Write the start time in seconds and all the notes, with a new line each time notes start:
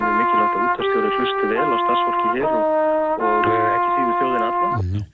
0.00 F4
0.78 G4
1.56 F4
2.43 D#4
3.19 F4